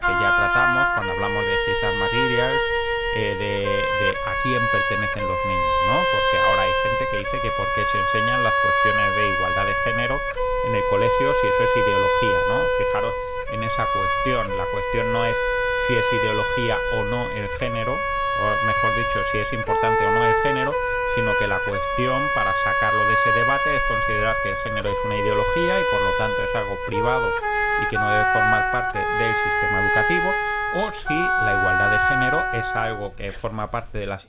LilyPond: \new Staff \with { instrumentName = "oboe" } { \time 4/4 \tempo 4 = 58 f'4 ais'2~ ais'8 c''8 | cis''4 c''2 cis''4~ | cis''2 b'2~ | b'4 cis''4 b'2~ |
b'4 cis''2 a'4 | b'4 cis''2. | b'2 ais'8 gis'8 fis'4 | gis'2 fis'2 | }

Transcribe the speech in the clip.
que ya tratamos cuando hablamos de His Materials, eh, de, a quién pertenecen los niños, ¿no? Porque ahora hay gente que dice que por qué se enseñan las cuestiones de igualdad de género en el colegio si eso es ideología, ¿no? Fijaros en esa cuestión. La cuestión no es si es ideología o no el género, o mejor dicho, si es importante o no el género, sino que la cuestión para sacarlo de ese debate es considerar que el género es una ideología y por lo tanto es algo privado y que no debe formar parte del sistema educativo, o si la igualdad de género es algo que forma parte de las